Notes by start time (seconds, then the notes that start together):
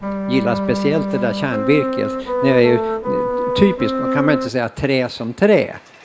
0.01 G3
1.49 C4
2.25 B3
2.61 A3
3.02 B3
3.76 C4